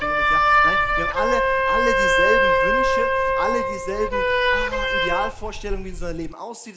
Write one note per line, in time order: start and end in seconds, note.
0.00 1.14 D5
1.14 4.11 C5
4.11 4.70 B4
4.71 5.31 C5